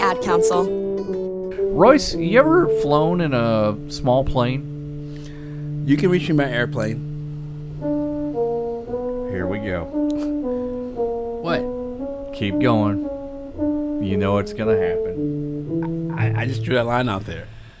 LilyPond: \new Staff \with { instrumentName = "tuba" } { \time 4/4 \tempo 4 = 115 b8 a8 g4 fis4 g8 fis8 | e8 d8 a4 d2~ | d1~ | d2. d'4 |
ais4 b4 cis'4 d'4 | b4 ais4 b4 cis'4 | d'4 cis'4 d'4 gis4 | a4 d4 e4 a,4 | }